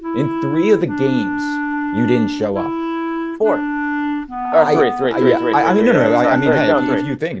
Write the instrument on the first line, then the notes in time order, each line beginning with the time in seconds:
clarinet
0.00 E4
0.85 D4
2.52 E4
3.42 D4
4.27 B3
5.09 E4
5.91 D4